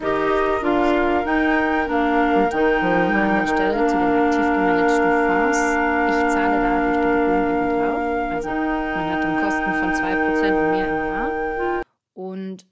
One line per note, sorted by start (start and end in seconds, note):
0.00 0.61 D#4
0.00 0.61 G4
0.00 11.83 A#4
0.00 0.63 D#5
0.61 1.24 D4
0.61 1.24 F4
0.61 1.25 F5
1.24 1.86 D#4
1.24 1.87 D#4
1.24 1.88 G5
1.86 2.50 A#3
1.86 2.48 D4
1.86 2.50 F5
2.50 2.81 D#3
2.50 3.72 D#4
2.50 3.72 G5
2.81 3.12 F3
3.12 3.43 G3
3.44 3.76 D#3
3.72 8.45 A#3
3.72 8.41 D4
3.72 8.41 F5
8.42 11.55 D#4
8.42 10.00 D#4
8.42 11.83 G5
10.00 11.83 D#3
11.56 11.83 F4